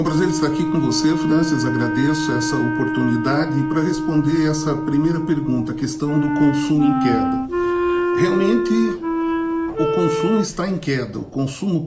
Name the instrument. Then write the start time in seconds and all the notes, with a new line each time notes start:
clarinet
0.00 D#4
6.00 D4
6.74 C4
7.48 F4
8.98 E4
9.73 A4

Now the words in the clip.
um prazer estar aqui com você, Francis. Agradeço essa oportunidade para responder essa primeira pergunta, a questão do consumo em queda. Realmente, o consumo está em queda, o consumo